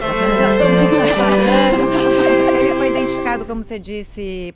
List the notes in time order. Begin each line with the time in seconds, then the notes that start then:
0.00 A3 A4 C5 E5
0.31 G3
0.60 F3 D5
0.89 D3
1.14 G3 G4 B4
1.45 D4 C5
1.69 C3 E4 G4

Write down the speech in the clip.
bananas, Vamos botar banana. ele foi identificado, como você disse,